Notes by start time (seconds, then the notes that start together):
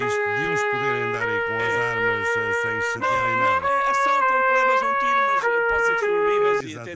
0.00 G#4
1.19 A#4
3.01 C5
3.61 C#5
4.21 C5
4.81 C#5
5.42 A#4
6.02 G#4